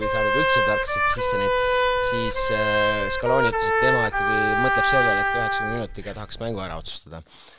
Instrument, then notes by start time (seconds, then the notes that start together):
oboe
0.00 C5
0.87 D5
1.17 B4
2.34 C5
3.24 A#4
3.51 A4
4.11 G4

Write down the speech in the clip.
ei saanud üldse praktiliselt sisse neid, siis äh, Scaloni ütles, et tema ikkagi mõtleb sellele, et üheksakümne minutiga tahaks mängu ära otsustada.